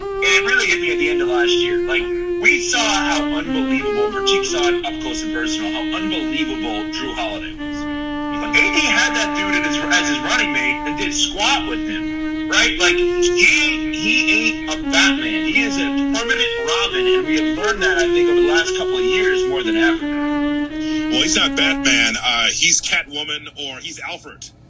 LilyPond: \new Staff \with { instrumentName = "viola" } { \time 4/4 \tempo 4 = 87 g'4 f'2. | d'4 c'8 gis'8 g'8 f'8 dis'4~ | dis'2. d'4~ | d'1~ |
d'8 dis'2 f'4 dis'8~ | dis'4. cis'8 dis'8 cis'4 ais'8~ | ais'8 fis'8 dis'8 gis'16 fis'16 f'4 fis'4~ | fis'8 e'8 d'4 dis'4 cis'4 | }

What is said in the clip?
and it really hit me at the end of last year. Like we saw how unbelievable, and Pratik saw it up close and personal, how unbelievable Jrue Holiday was. But AD had that dude as his, as his running mate and did squat with him, right? Like he ain't he ain't a Batman. He is a permanent Robin, and we have learned that I think over the last couple of years more than ever. Well, he's not Batman. Uh, he's Catwoman or he's Alfred.